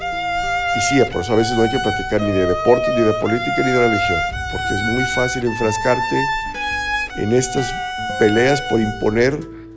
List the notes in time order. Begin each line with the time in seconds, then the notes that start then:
0.00 F5
1.11 F#5
2.17 D#5
3.24 F5
4.32 F#5
5.45 A5
6.54 G#5
7.09 F#5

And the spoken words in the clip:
Y sí, por eso a veces no hay que platicar ni de deportes, ni de política, ni de religión, porque es muy fácil enfrascarte en estas peleas por imponer